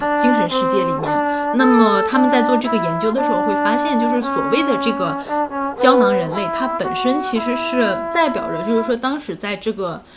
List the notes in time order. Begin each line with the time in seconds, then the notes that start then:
0.00 D4
0.49 C4
1.06 D4
1.58 A4
2.11 D4
2.63 E4
3.16 D4
4.21 C#4
5.26 D4
5.50 C#4
5.78 B3
6.34 E4
6.83 F#4
7.36 E4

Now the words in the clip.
精神世界里面。那么他们在做这个研究的时候，会发现，就是所谓的这个。胶囊人类，它本身其实是代表着，就是说，当时在这个